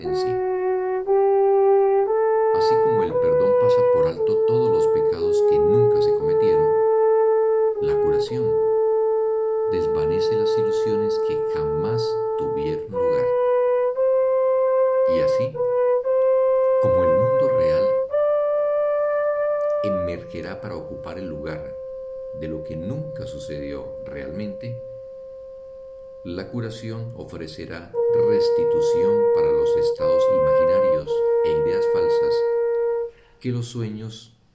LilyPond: \new Staff \with { instrumentName = "horn" } { \time 4/4 \tempo 4 = 58 fis'4 g'4 a'4 b'4 | a'4 gis'4 a'4. gis'8 | a'1~ | a'8 b'4 c''4. b'8 c''8~ |
c''4. d''2 c''8~ | c''1~ | c''2. ais'4~ | ais'4 c''4 ais'2 | }